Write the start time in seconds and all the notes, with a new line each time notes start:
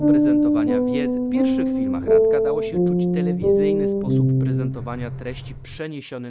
0.00 D4
0.66 B3
1.34 C4
2.05 A3
2.72 F3
3.42 G3
4.06 C3